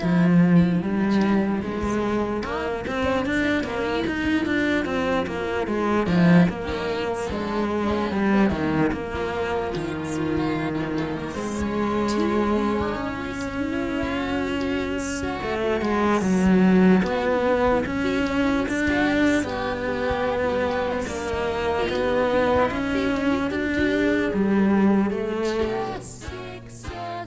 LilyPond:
\new Staff \with { instrumentName = "cello" } { \time 4/4 \tempo 4 = 74 f4 g4 gis4 ais8 c'8 | d'8 ais8 dis'8 d'8 c'8 ais8 gis8 f8 | ais4 gis4 g8 dis8 ais4 | dis2 gis2 |
cis'2. a8 gis8 | fis4 b4 cis'4 d'4 | b2 ais4 b4 | cis'4 d'4 g4 a4 | }